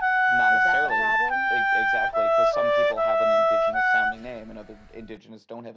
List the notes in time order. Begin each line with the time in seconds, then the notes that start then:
0.00 F#5
0.89 A5
1.29 G5
2.12 E5
2.53 D5
2.96 E5
3.73 F#5